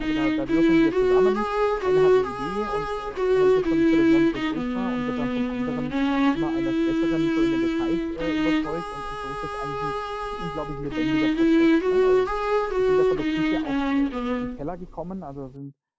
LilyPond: \new Staff \with { instrumentName = "viola" } { \time 4/4 \tempo 4 = 132 dis'4 e'4 fis'4 gis'4 | fis'4 gis'2 fis'4 | e'4. dis'8 b2~ | b4 cis'4 e'2~ |
e'2 dis'4 gis'4~ | gis'1 | dis'4 e'4 fis'4 gis'4 | fis'4 dis'4 cis'4 b4 | }